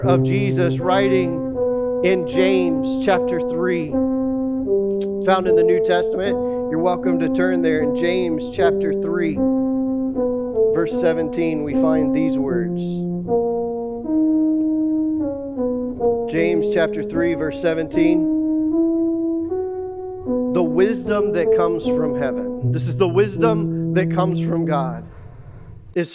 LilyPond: \new Staff \with { instrumentName = "tuba" } { \time 4/4 \tempo 4 = 77 c4 c'4 b4 c'4 | b4 c'4 g4 a4 | b4 c'4 b4 g4 | c'4 b8 a8 b4 c'4 |
f4 ais4 dis'4. cis'8 | b8 ais8 gis4 cis'4 dis'4 | e'4 fis'4 b4 gis8 a8 | b4 b,4 e2 | }